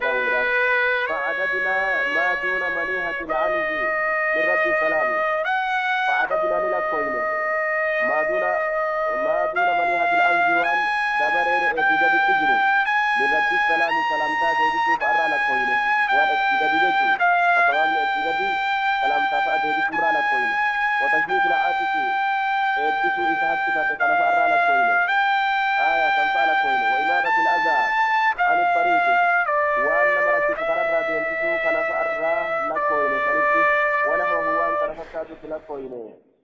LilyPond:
\new Staff \with { instrumentName = "trumpet" } { \time 4/4 \tempo 4 = 55 b'4 cis''2 dis''4~ | dis''4 fis''8. dis''2~ dis''16~ | dis''8. f''4 gis''4 g''4 gis''16~ | gis''8. ais''4 gis''4 g''4 f''16~ |
f''16 g''2 gis''4~ gis''16 g''8~ | g''2 f''4 g''4~ | g''4 a''4 f''4 d''4 | e''2 d''2 | }